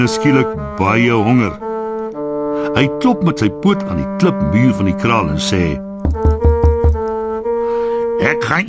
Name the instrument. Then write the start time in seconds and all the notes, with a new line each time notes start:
bassoon
0.02 A3
0.56 G#3
0.82 F#3
1.07 G#3
1.59 A3
2.12 D3
3.71 G3
6.12 A3
6.38 A#3
6.92 A3
7.42 A#3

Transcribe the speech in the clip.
is skielik baie honger. Hy klop met sy poot aan die klipmuur van die kraal en sê: Ek gaan